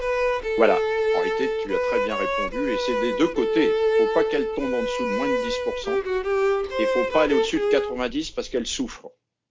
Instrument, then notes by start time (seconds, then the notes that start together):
violin
0.00 B4
0.43 A4
1.68 B4
2.09 C#5
2.51 B4
3.34 A4
4.58 B4
5.83 G4
6.04 F#4
6.24 G4
6.70 C5
7.10 B4
7.28 A4
7.55 G#4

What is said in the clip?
Voilà, en tu as très bien répondu, et c'est des deux côtés. Il ne faut pas qu'elle tombe en dessous de moins de 10%, et il ne faut pas aller au-dessus de 90% parce qu'elle souffre.